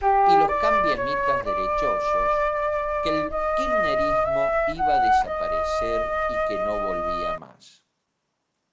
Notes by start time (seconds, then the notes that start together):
0.01 G4
0.48 D5
0.96 C#5
1.44 D5
3.30 D#5
4.25 E5
4.76 F#5
5.25 D#5